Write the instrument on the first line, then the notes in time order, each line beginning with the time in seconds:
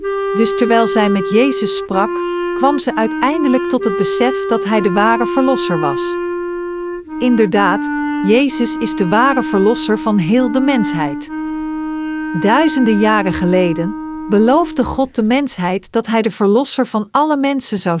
clarinet
0.00 G4
1.89 F4
2.83 D#4
3.29 F4
3.78 G4
4.69 F4
7.04 D#4
7.49 D4
8.46 D#4
10.33 D4
11.24 D#4